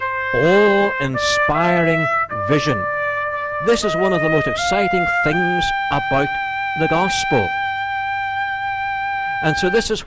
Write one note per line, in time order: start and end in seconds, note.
0.00 1.12 C5
1.13 1.51 D5
1.53 2.29 E5
2.29 3.81 D5
3.81 4.57 D#5
4.57 5.31 F5
5.31 9.87 G5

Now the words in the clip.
all inspiring vision. This is one of the most exciting things about the gospel. And so this is